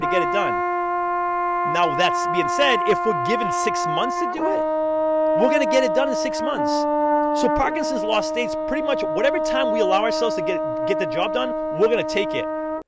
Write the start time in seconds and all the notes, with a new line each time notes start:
0.00 F4
4.39 D#4
6.55 D4
7.65 D#4